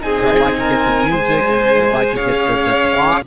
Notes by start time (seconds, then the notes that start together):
0.00 C4 D#4 G#4 G#5
0.58 A#4
1.09 G#3 G#4 C5
2.15 C#4 C#5 F5